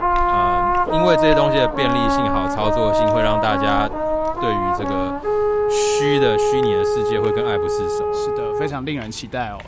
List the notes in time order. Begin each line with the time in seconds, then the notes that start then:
0.00 F4
0.89 D#4
1.73 C#4
2.61 D#4
3.47 C#4
3.92 D#4
4.36 F4
4.80 C#4
5.23 G#4